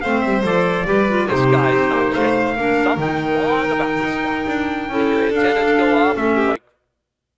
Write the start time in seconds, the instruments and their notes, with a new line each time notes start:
0.00 double bass A3, clarinet C4, violin C5, trumpet F5
0.20 double bass G3, trumpet E5
0.43 double bass F3, clarinet A4, trumpet D5
0.85 double bass G3, clarinet G4, violin B4
1.08 clarinet F4
1.28 double bass C3, clarinet D#4, violin G4, trumpet C5
1.73 double bass C4
1.90 double bass A#3
2.12 double bass A3, violin C5, trumpet F5
2.56 double bass A#3, clarinet D4, violin A#4
2.96 double bass D#3, clarinet D#4, trumpet G5
4.03 double bass D#4
4.46 double bass D4
4.88 double bass C#4, clarinet E4, violin A4
5.29 double bass D4, clarinet D4, trumpet F5
6.14 double bass A3, clarinet C#4, trumpet E5
6.35 violin G4